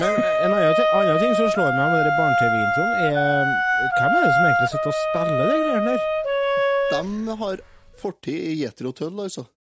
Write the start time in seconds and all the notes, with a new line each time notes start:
0.00 D#5
1.55 F5
3.13 F#5
3.91 F5
4.71 D#5
6.24 C#5